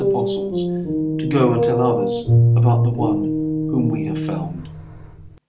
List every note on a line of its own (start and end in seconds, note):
0.00 0.51 G3
0.51 0.84 F3
0.84 1.54 D#3
1.54 2.24 A#3
2.26 2.96 A#2
2.98 4.38 D#3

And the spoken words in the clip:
apostles, to go and tell others about the one whom we have found.